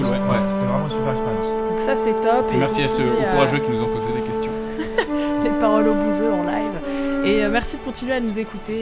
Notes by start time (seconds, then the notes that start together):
0.00 G3
0.88 A3
5.05 D4
6.80 C#4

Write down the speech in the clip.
cool, ouais. Ouais, c'était vraiment une super expérience. Donc ça c'est top. Et Merci à ceux aux courageux qui nous ont posé des questions. les paroles au bouseux en live. Et euh, merci de continuer à nous écouter.